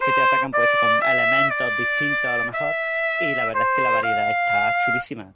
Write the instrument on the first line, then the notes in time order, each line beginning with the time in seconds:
trumpet
0.00 C5
0.52 D5
1.01 E5
1.50 D5
2.52 E5
3.53 C5
4.02 F5